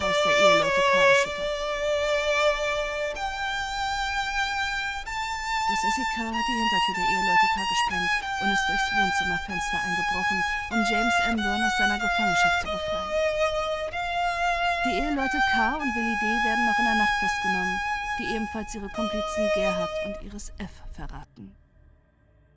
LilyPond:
\new Staff \with { instrumentName = "violin" } { \time 4/4 \tempo 4 = 95 d''4 cis''4 d''2~ | d''4 g''2. | a''2 ais''4 a''4 | ais''8 gis''8 g''2 gis''4~ |
gis''4 f''4 fis''4 f''4 | dis''2 f''2 | g''4 gis''2.~ | gis''2 dis''2 | }